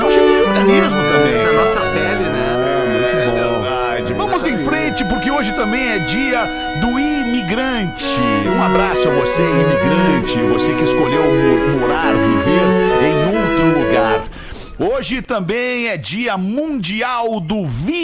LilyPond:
<<
  \new Staff \with { instrumentName = "violin" } { \time 4/4 \tempo 4 = 135 d''4. e''8 fis''4 e''4 | fis''4 dis''2.~ | dis''2 fis''2~ | fis''1~ |
fis''2. e''4 | dis''8 cis''2~ cis''8 b'4~ | b'2. cis''4~ | cis''4 dis''4 e''4 cis''4 | }
  \new Staff \with { instrumentName = "violin" } { \time 4/4 a'4 b'8 cis''8 d''4 cis''4~ | cis''4 b'2.~ | b'1~ | b'1~ |
b'2 cis''4 ais'4 | b'2 ais'4 fis'4~ | fis'4 gis'4. fis'8 e'4 | a'2 b'4. a'8 | }
  \new Staff \with { instrumentName = "viola" } { \time 4/4 fis'4 g'4 a'2 | fis'1~ | fis'2 dis'2~ | dis'1~ |
dis'2 cis'4 fis'4~ | fis'4 gis'4 fis'8 e'8 dis'4~ | dis'4 e'4. dis'8 cis'4 | fis'2 e'2 | }
  \new Staff \with { instrumentName = "cello" } { \time 4/4 d'4 g4 d4 a4 | ais4 b2.~ | b1~ | b1~ |
b2 ais4 fis4 | b4 e4 fis4 b,4~ | b,4 e'8 dis'8 cis'8 b8 a8 gis8 | fis4 b8 a8 gis8 e8 a4 | }
>>